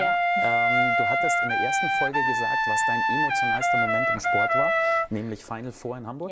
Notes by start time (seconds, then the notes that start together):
0.00 F5
1.49 G5
2.13 A5
3.29 G5
3.60 F5
3.87 E5
4.23 F5
4.49 E5